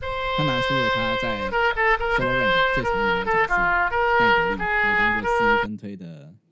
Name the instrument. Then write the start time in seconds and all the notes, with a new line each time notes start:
oboe
0.01 C5
1.51 A#4
1.75 A4
1.99 A#4
2.20 C5
2.83 A#4
3.25 A4
3.48 F4
3.90 A#4
4.58 G#4
5.23 A#4